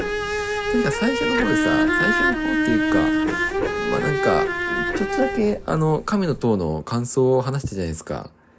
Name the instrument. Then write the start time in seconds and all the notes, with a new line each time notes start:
cello
0.00 G#4
0.92 A#4
1.41 D#4
1.88 F4
2.33 D#4
3.31 F4
3.50 G4
3.65 G#4
4.01 G4
4.47 F4
4.96 G4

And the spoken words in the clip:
確か最初の方でさ、最初の方っていうか、まあなんか、ちょっとだけあの、亀の塔の感想を話したじゃないですか。